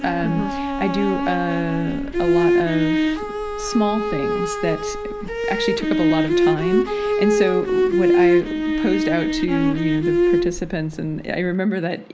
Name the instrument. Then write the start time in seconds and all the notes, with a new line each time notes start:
viola
0.00 C#4
2.14 F4
2.65 D#4
3.15 G#4
5.28 A#4
5.80 D#4
6.28 F4
6.59 F#4
6.85 G#4
7.65 F#4
7.90 F4
8.44 D#4
9.48 C#4
9.76 D#4
10.01 F4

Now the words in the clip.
Um, I do a, a lot of small things that actually took up a lot of time. And so what I posed out to, you know, the participants and I remember that